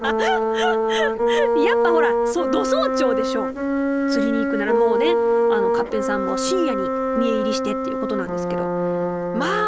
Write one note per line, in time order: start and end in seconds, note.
0.00 1.17 A3
1.17 2.35 A#3
2.35 3.53 C4
3.54 4.66 C#4
4.66 5.84 A#3
5.89 8.25 C4
8.25 9.67 F3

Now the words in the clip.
やっぱほら、そう、土早朝でしょう。釣りに行くならもうね、あの、カッペンさんも深夜に見え入りしてっていうことなんですけど、まあ、